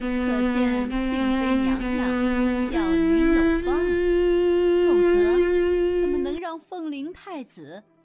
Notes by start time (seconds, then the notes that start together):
0.00 B3
0.90 C4
1.80 B3
2.72 E4
3.62 F4